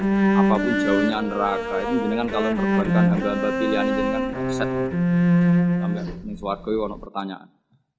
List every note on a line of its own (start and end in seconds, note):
0.00 0.55 G3
0.55 1.12 D4
1.12 2.28 A#3
2.30 2.56 A3
2.56 2.85 G3
2.86 3.14 F3
3.20 4.33 C4
4.33 4.90 C3
4.91 6.07 F3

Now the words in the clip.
Apa pun jauhnya neraka itu jenengan kalau nerbangkan hamba-hamba pilihan jenengan set. Sampai ning swarga ono pertanyaan.